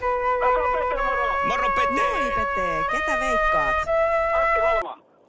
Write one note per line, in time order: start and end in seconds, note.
0.00 0.96 B4
0.96 2.88 C#5
2.88 3.84 D#5
3.85 4.82 E5